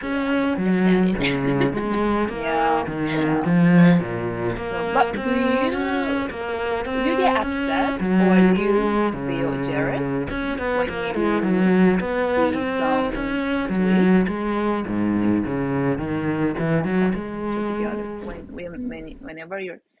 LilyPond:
\new Staff \with { instrumentName = "cello" } { \time 4/4 \tempo 4 = 105 cis'4 fis4 cis4 gis4 | ais4 dis4 f4 ais,4 | ais4 c'4 cis'4 ais4 | c'4 cis'4 fis4 gis4 |
cis2 cis'8 b8 ais8 gis8 | fis4 b4 c'4 cis'4 | fis4 gis4 gis,4 cis4 | dis4 e8 fis8 gis2 | }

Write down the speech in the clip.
Yeah, I can understand it. Mm, yeah, yeah. So, but do you do you get upset or do you Mm. feel jealous when you see some tweet? Like, なんか、そういう時ある。When, when, うん when, whenever you're,